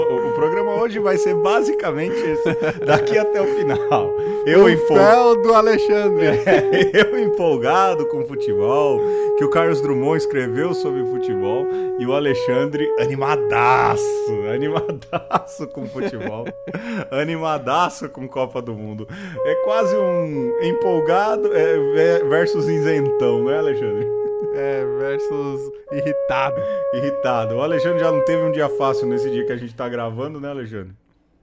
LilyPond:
\new Staff \with { instrumentName = "horn" } { \time 4/4 \tempo 4 = 65 ais'4 gis'4 ais'4 gis'4~ | gis'4 ais'4 gis'4 g'8 gis'8 | ais'4 gis'2~ gis'16 fis'8.~ | fis'4~ fis'16 b'8 a'8 gis'4.~ gis'16~ |
gis'16 cis''2.~ cis''8.~ | cis''4 c''4 ais'4 gis'4~ | gis'1 | cis''2 c''4 gis'4 | }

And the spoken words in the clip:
o programa hoje vai ser basicamente esse, daqui até o final. Eu o empol... fel do Alexandre. eu empolgado com futebol, que o Carlos Drummond escreveu sobre futebol, e o Alexandre animadaço, animadaço com futebol, animadaço com Copa do Mundo. É quase um empolgado é, ve- versus isentão, né, Alexandre? É, versus irritado. Irritado. O Alexandre já não teve um dia fácil nesse dia que a gente tá gravando, né, Alexandre?